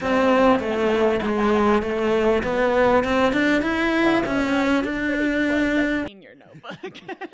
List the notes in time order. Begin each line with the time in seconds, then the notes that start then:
0.01 C4
0.59 A3
1.22 G#3
1.82 A3
2.43 B3
3.04 C4
3.33 D4
3.62 E4
4.26 C#4
4.83 D4